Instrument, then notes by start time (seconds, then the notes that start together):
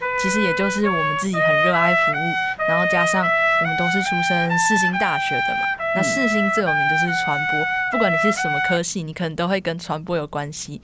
trumpet
0.01 B4
0.83 C#5
1.33 D#5
1.72 E5
2.13 F#5
2.58 D#5
3.21 E5
3.64 F#5
4.05 G5
4.49 A5
4.92 G5
5.78 E5
6.65 G5
7.07 F#5
7.91 E5
8.36 F#5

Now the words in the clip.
其实也就是我们自己很热爱服务，然后加上我们都是出身世新大学的嘛。那世新最有名就是传播，不管你是什么科系，你可能都会跟传播有关系。